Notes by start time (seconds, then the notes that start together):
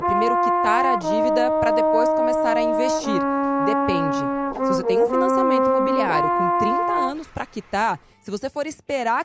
0.00 F4
1.02 D#4
3.02 C#4
4.56 C4
4.81 A#3
5.07 C4
6.12 F4